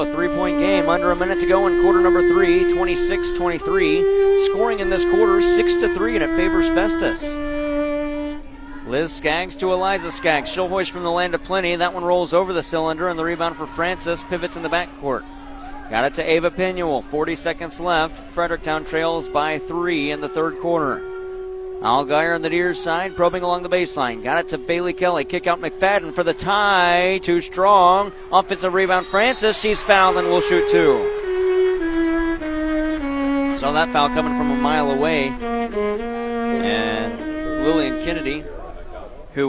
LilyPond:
\new Staff \with { instrumentName = "viola" } { \time 4/4 \tempo 4 = 50 d'4 f'2 g'4 | f'4 e'4 d'4 cis'4~ | cis'1~ | cis'2.~ cis'8 fis'8~ |
fis'1~ | fis'1~ | fis'4 gis'4 fis'8 e'8 dis'8 cis'8 | b4. ais16 gis16 ais4 dis'4 | }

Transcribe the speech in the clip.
a three point game, under a minute to go in quarter number three, 26 23. Scoring in this quarter, 6 to 3, and it favors Festus. Liz Skaggs to Eliza Skaggs. She'll hoist from the land of plenty. That one rolls over the cylinder, and the rebound for Francis pivots in the backcourt. Got it to Ava Pinuel. 40 seconds left. Fredericktown trails by three in the third quarter. Allgaier on the near side, probing along the baseline. Got it to Bailey Kelly. Kick out McFadden for the tie. Too strong. Offensive rebound, Francis. She's fouled and will shoot two. Saw that foul coming from a mile away. And Lillian Kennedy, who